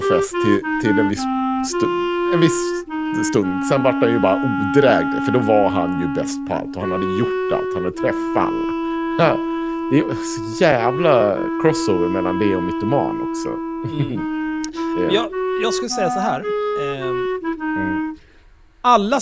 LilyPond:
\new Staff \with { instrumentName = "clarinet" } { \time 4/4 \tempo 4 = 106 g'8 f'8 dis'8 d'8 c'4 f'4~ | f'4 dis'4 cis'2~ | cis'1 | fis'2 e'2~ |
e'2. fis'4 | e'1~ | e'4 dis'4 e'4 fis'4 | b4 gis'4 fis'8. e'16 dis'4 | }